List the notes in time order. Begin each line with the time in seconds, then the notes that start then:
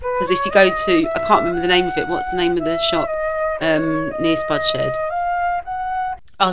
0.01 B4
0.26 C#5
0.50 D#5
1.02 E5
1.52 F#5
2.59 E5
3.07 D#5
3.59 C#5
4.10 D#5
5.10 F5
5.64 F#5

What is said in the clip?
because if you go to, I can't remember the name of it. What's the name of the shop um near Spudshed? Oh,